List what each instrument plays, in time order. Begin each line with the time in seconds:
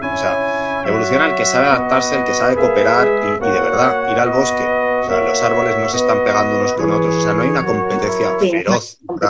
0.00 tuba C#4, trombone E4, horn C#5, trumpet G#5
0.84 tuba F#3, trombone F#4, trumpet E5
1.70 tuba B3, horn B4, trumpet D#5
2.54 tuba A#3, trombone G#4, trumpet E5
2.96 tuba G#3
3.39 tuba A#3, trombone F#4, horn C#5, trumpet F#5
4.22 tuba B3, horn B4, trumpet D#5
5.06 tuba A#3, horn C#5, trumpet E5
5.91 tuba B3, horn B4, trumpet D#5
6.77 tuba E3, trombone G#4, trumpet C#5
7.60 tuba F#3, trombone F#4, horn A#4
8.06 trombone E4